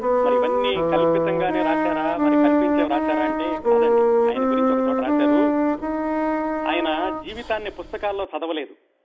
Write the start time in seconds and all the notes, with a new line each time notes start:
0.00 B3
0.74 E3
1.47 D#4
2.17 D4
2.88 D#4
3.63 A#3
4.33 C4
5.05 D4
5.80 D#4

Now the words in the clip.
మరి ఇవన్నీ కల్పితంగానే రాశారా? మరి కల్పించే రాశారా అంటే కాదండి. ఆయన గురించి ఒక చోట రాశారు. ఆయన జీవితాన్ని పుస్తకాల్లో చదవలేదు.